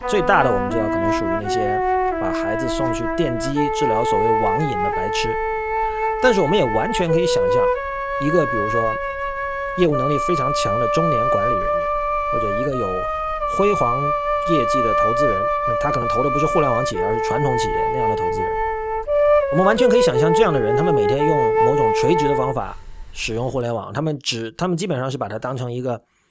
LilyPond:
\new Staff \with { instrumentName = "flute" } { \time 4/4 \tempo 4 = 85 b4 e'4 fis'4 e'4~ | e'4 a'4. gis'8 a'4~ | a'2 b'4 cis''4~ | cis''2 d''2~ |
d''2 dis''4 d''4~ | d''1 | a'2. d''8 cis''8 | b'8 a'8 gis'4 a'2 | }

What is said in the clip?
最大的，我们知道可能属于那些把孩子送去电击治疗所谓网瘾的白痴。但是我们也完全可以想象，一个比如说业务能力非常强的中年管理人员，或者一个有辉煌业绩的投资人，那他可能投的不是互联网企业，而是传统企业那样的投资人。我们完全可以想象，这样的人，他们每天用某种垂直的方法使用互联网，他们只，他们基本上是把它当成一个